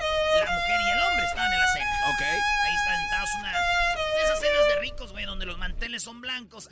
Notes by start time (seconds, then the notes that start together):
0.00 D#5
0.46 F5
1.36 F#5
1.79 G#5
3.52 F5
3.95 D#5
4.42 D5